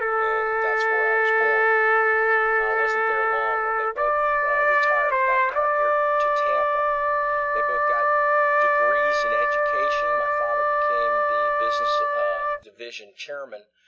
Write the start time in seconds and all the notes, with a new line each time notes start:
0.00 A4
3.97 D5
5.11 C5
5.54 D5